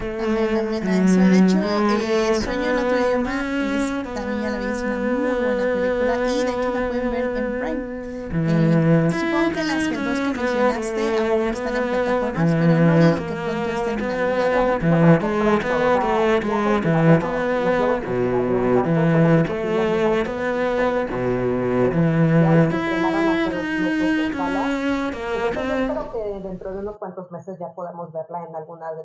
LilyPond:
\new Staff \with { instrumentName = "cello" } { \time 4/4 \tempo 4 = 74 a4 fis4 gis8 a8 b4 | cis'4 b2.~ | b2~ b16 e4 e'8 dis'16~ | dis'16 cis'8 b8 a4 b4 e8.~ |
e16 ais4 b4 e8 gis8 b8 a16~ | a16 gis8 e8 b4 b,4 e8. | a4 b4 b,4 e4 | e'4 dis'4 cis'4 ais8 c'8 | }